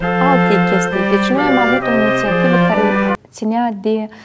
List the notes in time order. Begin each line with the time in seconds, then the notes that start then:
0.00 F3 A4 C5 F5
0.90 G3 G4 D5
1.36 B2 D5 F5
1.80 C3 C5 D#5
2.26 F3 G#4 D5
2.50 F4
2.72 G3 D4 B4
2.94 G4
3.07 F4